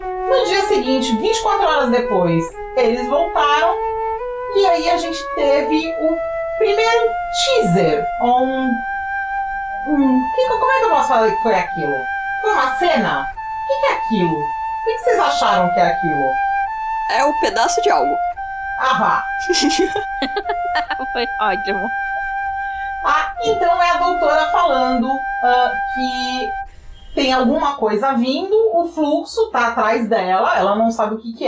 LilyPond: \new Staff \with { instrumentName = "flute" } { \time 4/4 \tempo 4 = 72 fis'8 gis'8 a'4 b'4 gis'4 | a'4 b'4 cis''8 a'8 e''4 | f''2 g''2 | a''2 g''2 |
a''2 f''4 g''4 | a''4 f''4 g''2~ | g''8 f''8 g''2. | f''2 g''2 | }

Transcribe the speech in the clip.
No dia seguinte, 24 horas depois, eles voltaram. E aí a gente teve o primeiro teaser. Um. um que- como é que eu posso falar que foi aquilo? Foi uma cena? O que, que é aquilo? O que, que vocês acharam que é aquilo? É o pedaço de algo. Ah, vá. Foi ótimo. Tá? Então é a doutora falando ah, que tem alguma coisa vindo, o fluxo tá atrás dela, ela não sabe o que, que